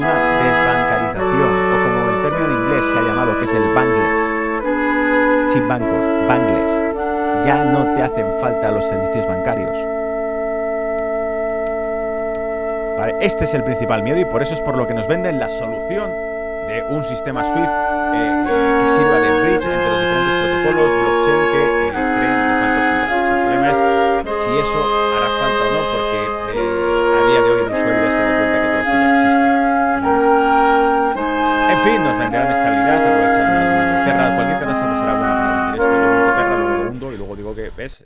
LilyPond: <<
  \new Staff \with { instrumentName = "flute" } { \time 4/4 \tempo 4 = 52 e''4 d''2 cis''4 | b'4 e''4 fis''4 e''4~ | e''1~ | e''2. fis''4~ |
fis''4 gis''2 fis''4 | f''4 dis''2 cis''4 | dis''4 f''4 g''4 gis''4 | f''2 dis''4 cis''4 | }
  \new Staff \with { instrumentName = "oboe" } { \time 4/4 gis'4 a'4 b'4 a'4 | gis'4 a'2.~ | a'1~ | a'1 |
cis''4 c''4 cis''4 gis'4~ | gis'8 ais'8 c''2 ais'4 | gis'2 ais'4 c''4 | gis'2~ gis'8 fis'8 f'4 | }
  \new Staff \with { instrumentName = "clarinet" } { \time 4/4 b4 fis'4 e'2 | d'4 e'4 d'4 cis'4~ | cis'1~ | cis'2. d'4 |
cis'8 dis'8 f'2 dis'4 | f'8 g'8 gis'2 f'4 | dis'4 cis'2 dis'4 | cis'2 c'4 cis'8 f'8 | }
  \new Staff \with { instrumentName = "bassoon" } { \time 4/4 e4 fis4 gis4 a4 | b4 cis'4 d'4 a4~ | a1~ | a2. d'4 |
ais4 f4 ais4 c'4 | cis'4 gis2 ais4 | c'4 cis'4 ais4 gis4 | cis8 dis8 f8 fis8 gis4 ais8 gis8 | }
>>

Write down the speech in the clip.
una desbancarización, o como el término en inglés se ha llamado, que es el bankless. Sin bancos, bankless. Ya no te hacen falta los servicios bancarios. Vale, este es el principal miedo y por eso es por lo que nos venden la solución de un sistema SWIFT eh, eh, que sirva de bridge entre los diferentes protocolos blockchain que eh, creen los bancos centrales. El problema es si eso hará falta o no, porque a día de hoy el usuario ya se da cuenta que todo eso ya existe, ¿vale? En fin, nos venderán estabilidad, aprovecharán el argumento de Terra. Cualquier catástrofe será buena para vender esto. Yo monto Terra, luego lo hundo y luego digo que, ¿ves?